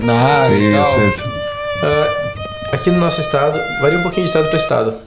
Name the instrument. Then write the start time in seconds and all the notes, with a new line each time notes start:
violin
0.01 A#4
0.58 C5
1.18 D5
2.36 D#5
3.52 F5
4.12 D#5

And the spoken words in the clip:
na área e Isso, tal. isso. Ah, aqui no nosso estado, varia um pouquinho de estado para estado.